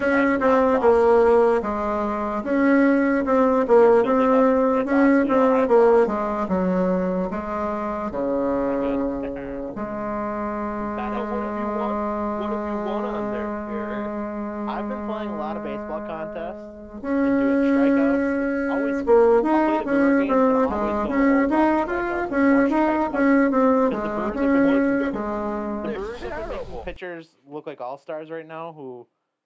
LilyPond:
\new Staff \with { instrumentName = "bassoon" } { \time 4/4 \tempo 4 = 74 cis'8 c'8 ais4 gis4 cis'4 | c'8 ais8 c'4 cis'8 c'8 ais8 gis8 | fis4 gis4 cis2 | gis1~ |
gis1~ | gis4 cis'2~ cis'8 ais8 | dis'8 cis'8 c'8 gis8 cis'8 dis'8 f'8 cis'8 | dis'8 cis'8 c'8 gis8 cis'4 gis4 | }